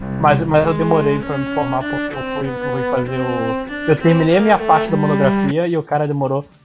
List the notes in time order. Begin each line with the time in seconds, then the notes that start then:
0.00 C2
0.62 G#3
1.22 C#4
1.81 D4
2.14 C4
2.44 B3
3.06 C4
3.68 D4
4.00 C4
4.29 A#3
4.58 A3
4.88 G3